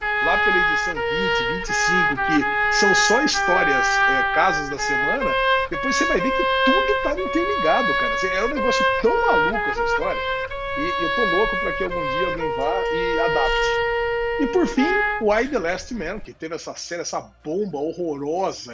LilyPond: \new Staff \with { instrumentName = "oboe" } { \time 4/4 \tempo 4 = 126 gis'2 ais'4. gis'8~ | gis'8 g'8 gis'2 g'4~ | g'2 gis'4 c''4 | cis''4 c''2 cis''4~ |
cis''2 c''4 ais'4 | gis'8 ais'8 c''4 cis''2~ | cis''4 c''4 ais'2~ | ais'2. gis'4 | }